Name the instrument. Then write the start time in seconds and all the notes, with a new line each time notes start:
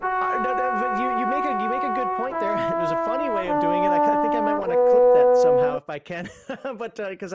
trombone
0.02 F#4
2.31 E4
3.46 D4
4.63 B3